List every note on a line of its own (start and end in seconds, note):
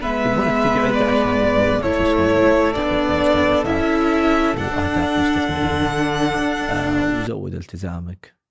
0.00 1.85 G#3
0.00 1.82 B3
0.00 1.81 B4
0.00 0.93 E5
0.94 1.82 D5
1.81 2.76 A3
1.81 2.74 E4
1.81 7.27 A4
1.81 2.73 C#5
2.73 3.65 B3
2.73 3.65 D4
2.73 3.63 D5
3.65 4.56 C#4
3.65 4.56 E4
3.65 4.56 E5
4.56 7.27 D4
4.56 5.48 D4
4.56 7.27 F#5
5.48 6.38 D3
6.38 7.27 D4